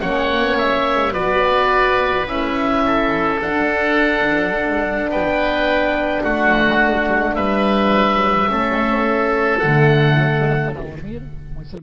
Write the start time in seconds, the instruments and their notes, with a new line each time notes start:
0.00 double bass A#3, horn C#4, oboe C#5 F#5
0.58 oboe E5
1.12 double bass B3, horn F#4, oboe B4 D5
2.26 double bass C#4, horn E4, oboe E5
2.85 oboe A4
3.41 double bass D4, horn D4, oboe F#5
5.08 double bass B3, oboe B4 G5
6.22 double bass A3, oboe F#4 F#5
7.35 double bass G3, oboe B4 E5
8.47 double bass A3, horn C#4, oboe A4
9.59 double bass D3, horn A3, oboe F#5